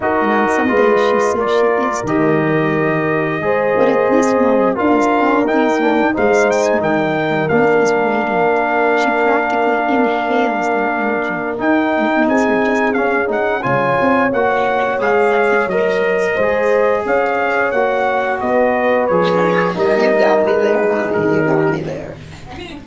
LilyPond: <<
  \new Staff \with { instrumentName = "trumpet" } { \time 4/4 \tempo 4 = 88 dis''2 d''4 dis''4~ | dis''2. f''4 | g''4 f''8 g''16 gis''16 g''4 f''4~ | f''1~ |
f''4 g''4 gis''4 f''8 fis''8 | gis''4 fis''4 f''4 dis''4~ | dis''4 f''4 fis''4 dis''4 | cis''4 dis''4 b'4 ais'4 | }
  \new Staff \with { instrumentName = "horn" } { \time 4/4 ais'4 b'4 ais'2~ | ais'4 c''2 ais'4~ | ais'4 c''4 ais'2~ | ais'1~ |
ais'2 gis'2 | cis''1 | c''4 cis''2 b'4~ | b'4 ais'4. gis'4 g'8 | }
  \new Staff \with { instrumentName = "trombone" } { \time 4/4 fis'4 f'2 g'4~ | g'4 gis'2 f'4 | dis'8 d'8 dis'2 d'4~ | d'1~ |
d'4 dis'2 cis'8 dis'8 | f'4 fis'4 gis'4 ais'4 | gis'2 fis'2 | gis'4 dis'2. | }
  \new Staff \with { instrumentName = "tuba" } { \time 4/4 dis'4 gis4 ais4 dis4~ | dis4 gis8 ais8 c'4 d'4 | dis'4 gis4 dis4 ais4~ | ais1~ |
ais4 dis'4 c'4 cis'4 | cis8 c'8 ais4 gis4 fis4 | gis4 cis'4 ais4 b4 | f4 g4 gis4 dis4 | }
>>